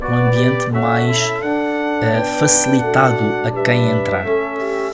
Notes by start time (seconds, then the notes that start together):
0.00 B3 F#4 B4 D5
0.34 G4
0.71 C#4 F#4 A4 E5
1.09 E4
1.41 D4 F#5
2.11 B3 B4 G5
2.78 A3 F#4 F#5
3.52 G3 B4 E5
4.23 A3 C#4 A4
4.58 G4